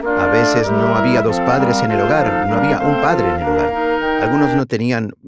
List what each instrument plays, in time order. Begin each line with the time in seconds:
0.00 bassoon A#3, clarinet D4, oboe F4, flute D5
0.33 bassoon A3
0.62 bassoon G3, clarinet G4, oboe A#4, flute E5
0.93 clarinet E4
1.25 bassoon F3, clarinet C4, oboe A4, flute F5
1.56 bassoon G3, oboe A#4
1.86 bassoon A3, clarinet F4, oboe C5
2.14 bassoon F3, clarinet D#4, oboe A4
2.47 bassoon G3, clarinet D4, oboe A#4
2.77 bassoon A3, clarinet C4, oboe C5
3.08 bassoon F3, clarinet F4, oboe A4
3.39 bassoon A#3, clarinet D4, oboe A#4
3.71 clarinet D#4
3.99 bassoon D#3, flute G5
4.33 clarinet D4